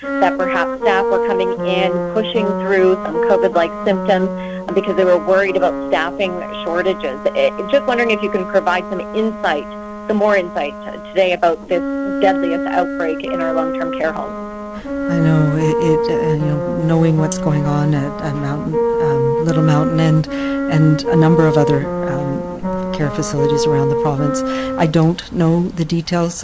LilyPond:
\new Staff \with { instrumentName = "bassoon" } { \time 4/4 \tempo 4 = 77 cis'8 c'8 ais4 f4 fis8 gis8 | ais8 gis8 fis4 gis4 cis4 | gis1~ | gis2. cis'4~ |
cis'4 c'4 gis4 cis'4 | ais4 f4 fis4 gis4 | ais4 c'4 cis'4 ais4 | f4 fis8 gis8 ais4 c'4 | }